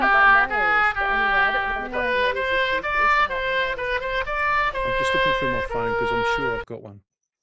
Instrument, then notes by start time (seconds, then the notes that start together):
oboe
0.00 G4
0.49 G#4
0.94 G4
1.92 B4
2.35 C5
2.83 D5
3.29 C5
3.77 B4
4.00 C5
4.25 D5
4.73 C5
5.69 A#4